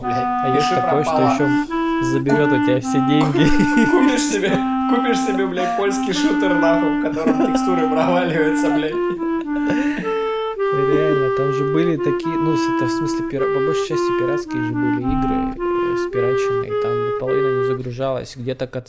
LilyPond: \new Staff \with { instrumentName = "clarinet" } { \time 4/4 \tempo 4 = 108 b2 c'8 d'8 e'4 | d'4 c'4 d'2 | c'2 ais8 c'8 d'4~ | d'4 c'2 d'4 |
f'8 e'8 d'4 a'4 g'4~ | g'4. f'8 e'2 | g'4 f'4 dis'8 d'8 c'4 | f'4 g'4 gis'4 g'4 | }